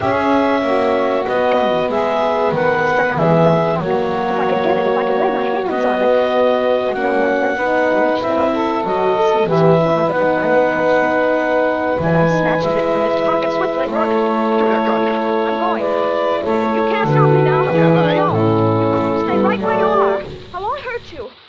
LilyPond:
<<
  \new Staff \with { instrumentName = "clarinet" } { \time 4/4 \tempo 4 = 95 e''2 dis''4 e''4 | fis''4 e''4 cis''2~ | cis''4 dis''2 fis''4~ | fis''4 e''4 dis''4 e''4 |
fis''2. gis''4 | e''2 cis''2~ | cis''4 d''4 cis''4 b'4~ | b'4 a'2 d''4 | }
  \new Staff \with { instrumentName = "saxophone" } { \time 4/4 gis'4 fis'2 gis'4 | b'4 gis'4 fis'2~ | fis'1 | b'4. a'4. b'4~ |
b'1~ | b'2 a'2~ | a'4 b'4 a'2 | gis'4 e'2 a'8 g'8 | }
  \new Staff \with { instrumentName = "horn" } { \time 4/4 cis'2 b2~ | b2 ais2~ | ais4 b2 cis'4 | dis'4 e'4 fis'8 a'8 g'8 e'8 |
dis'2. e'8 dis'8 | e'1~ | e'2. fis'4 | e'8 d'8 cis'4. b8 a4 | }
  \new Staff \with { instrumentName = "double bass" } { \time 4/4 cis'4 ais4 b4 gis4 | dis4 e4 fis2~ | fis4 b2 ais4 | b4 c'4 fis4 e4 |
b2. e4 | gis2 a2~ | a4 gis4 a4 d4 | e4 a,4 a8 g8 fis4 | }
>>